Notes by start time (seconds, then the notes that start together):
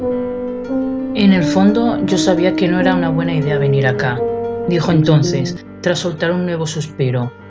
0.00 B3
0.67 C4
1.37 D4
2.06 D#4
2.78 C4
3.44 G#3
4.16 A#3
4.88 D#3
5.21 F3